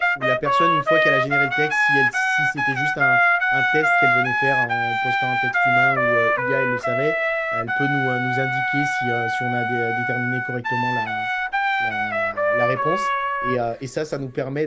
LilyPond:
\new Staff \with { instrumentName = "trumpet" } { \time 4/4 \tempo 4 = 141 f''8 dis''8 cis''4 dis''4 f''8 fis''8 | gis''4 fis''4 gis''8 fis''8 f''4 | fis''4 f''4 gis''4 g''4~ | g''4 f''4 d''4 b'4 |
e''2 fis''2~ | fis''1~ | fis''4 a''4 fis''4 g''4 | fis''8 e''8 d''4 cis''2 | }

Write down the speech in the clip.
où la personne, une fois qu'elle a généré le texte, si si c'était juste un, un test qu'elle venait faire en postant un texte humain ou euh, IA, elle le savait, elle peut nous nous indiquer si si on a déterminé correctement la la, la réponse. Et, et ça, ça nous permet